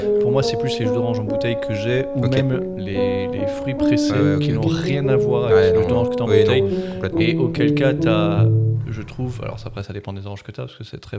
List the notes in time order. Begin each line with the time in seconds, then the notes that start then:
0.00 G#3
0.41 A#3
0.82 B3
1.27 C#4
2.51 F#3
2.94 B3
3.37 C#4
3.77 D4
4.15 D3
4.62 E3
4.84 F#3
5.03 G#3
5.46 A3
5.86 B3
6.28 A3
6.49 G3
6.69 F#3
7.12 E3
7.55 D3
7.98 E3
8.36 A2